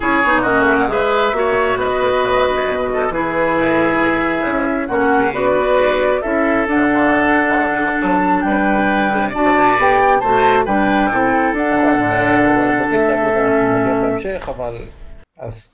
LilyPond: <<
  \new Staff \with { instrumentName = "flute" } { \time 4/4 \tempo 4 = 135 cis''4 dis''8 e''16 fis''16 e''2 | dis''2. b'4 | e''2. fis''4 | d''2 e''4 fis''4~ |
fis''2 a''4 g''4~ | g''4 a''4 g''4 a''4 | g''2 fis''2~ | fis''4 e''2. | }
  \new Staff \with { instrumentName = "oboe" } { \time 4/4 gis'4 fis'4 b'4 cis''4 | b'2~ b'8 a'8 gis'4~ | gis'2. fis'4 | b'2 a'2~ |
a'2. b'4~ | b'4 d''2 c''4 | b'4 a'2.~ | a'1 | }
  \new Staff \with { instrumentName = "clarinet" } { \time 4/4 e'8 dis'8 cis'4 gis'4 fis'4~ | fis'2. e'4~ | e'2. cis'4 | fis'2 e'4 d'4~ |
d'1~ | d'4 fis'4 g'4 fis'4 | d'4 e'4 d'2~ | d'2 cis'2 | }
  \new Staff \with { instrumentName = "bassoon" } { \time 4/4 cis'8 b8 ais4 gis4 ais4 | b2 b,4 e4~ | e2 cis'4 ais4 | b2 cis'4 d'4~ |
d'2 fis4 g4~ | g4 d'4 b4 a4 | g4 c'4 d'4 d4~ | d4 a2. | }
>>